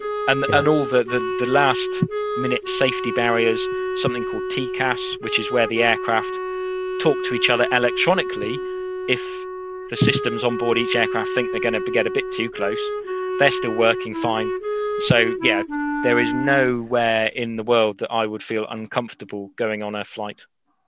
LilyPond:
\new Staff \with { instrumentName = "clarinet" } { \time 4/4 \tempo 4 = 115 gis'2 fis'2 | gis'4 fis'2.~ | fis'2 gis'4 fis'4~ | fis'1~ |
fis'2. gis'4 | fis'1 | gis'4 fis'2 e'8 fis'8 | gis'4 fis'8 e'8 d'2 | }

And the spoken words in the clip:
and yes. and all the, the the last minute safety barriers, something called TCAS, which is where the aircraft talk to each other electronically if the systems on board each aircraft think they're going to get a bit too close. They're still working fine. So, yeah, there is nowhere in the world that I would feel uncomfortable going on a flight.